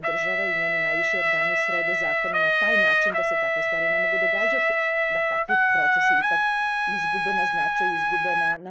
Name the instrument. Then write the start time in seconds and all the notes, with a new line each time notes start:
trumpet
0.03 E5
2.33 D#5
3.13 E5
5.48 F#5
6.22 G#5